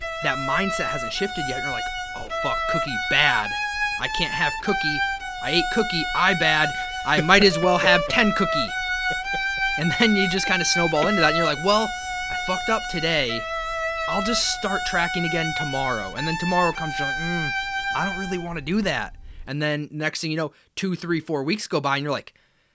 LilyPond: \new Staff \with { instrumentName = "violin" } { \time 4/4 \tempo 4 = 104 e''2 fis''2 | e''4 fis''4 gis''4 a''4 | g''4 fis''2.~ | fis''4 d''4 e''4 fis''4 |
g''4 fis''4 g''4 e''4 | fis''2. e''4~ | e''4 fis''2. | a''4 g''2. | }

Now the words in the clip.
that mindset hasn't shifted yet. And you're like, oh, fuck, cookie bad. I can't have cookie. I ate cookie. I bad. I might as well have 10 cookie. And then you just kind of snowball into that. And you're like, well, I fucked up today. I'll just start tracking again tomorrow. And then tomorrow comes, you're like, mm, I don't really want to do that. And then next thing you know, two, three, four weeks go by, and you're like,